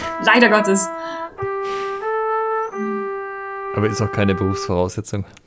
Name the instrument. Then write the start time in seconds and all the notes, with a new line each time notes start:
trombone
0.00 E4
1.38 G4
2.01 A4
2.72 G4